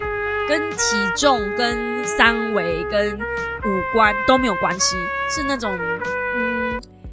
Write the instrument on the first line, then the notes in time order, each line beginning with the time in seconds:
trumpet
0.00 G#4
0.77 A#4
1.21 G#4
3.19 A#4
3.62 C5
4.78 C#5
5.63 B4
5.78 A#4
5.99 B4